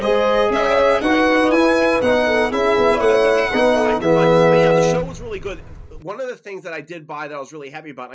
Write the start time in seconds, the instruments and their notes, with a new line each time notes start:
0.00 tuba G#3, trombone G#4, horn C5, violin D#5
0.49 tuba C#4, horn C#5, violin E5
1.01 tuba D#4, trombone F#4, horn B4, violin F#5
1.50 tuba E4, trombone E4, violin G#5
2.01 tuba B3, trombone D#4, violin F#5
2.26 horn A4
2.49 tuba C#4, trombone E4, horn G#4, violin E5
2.77 tuba B3
2.99 tuba A3, horn C#5, violin F#5
3.53 tuba B3, trombone D#4, horn B4
3.75 horn A4
4.01 tuba E3, trombone B3, horn G#4, violin E5